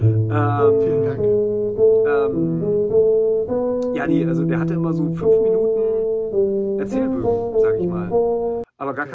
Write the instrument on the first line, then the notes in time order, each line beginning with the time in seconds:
tuba
0.00 A2
0.57 A3
1.16 G#3
1.76 A3
2.32 E3
2.60 G#3
2.90 A3
3.48 B3
4.03 E3
5.21 A3
6.31 G3
6.91 C4
7.23 A#3
7.52 A3
7.78 F3
8.10 A#3